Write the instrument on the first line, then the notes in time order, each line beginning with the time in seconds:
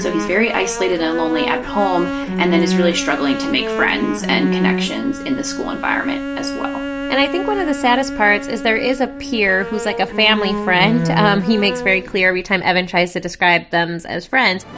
cello
0.00 G#3
0.31 A#3
0.96 B3
1.66 C#4
2.27 F#3
2.92 C#4
3.57 A3
3.90 G#3
4.21 F#3
4.86 C#4
9.43 A#3
10.11 G#3
10.74 E3
11.40 B3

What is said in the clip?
So he's very isolated and lonely at home and then is really struggling to make friends and connections in the school environment as well. And I think one of the saddest parts is there is a peer who's like a family friend. Um, he makes very clear every time Evan tries to describe them as friends.